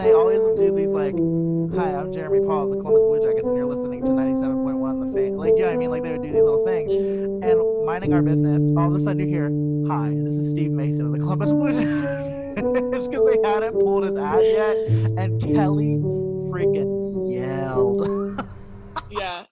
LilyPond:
\new Staff \with { instrumentName = "tuba" } { \time 4/4 \tempo 4 = 105 a4 g4 e4 fis4 | g4 a4 b4 c'4~ | c'4 g8 a8 b4 a4 | g4 a4 d2~ |
d1 | d'4 cis'4 b4 a4 | g4 a4 a,4 d4 | fis4 g4 fis4 g4 | }